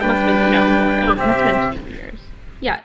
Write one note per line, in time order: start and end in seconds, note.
0.00 1.15 G3
0.00 1.17 D4
0.00 1.16 B4
0.00 1.17 G5
1.15 1.74 C3
1.15 1.75 C4
1.15 1.75 G4
1.15 1.77 E5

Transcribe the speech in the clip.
it must have been the year No, before. So it must have been two years. Yeah,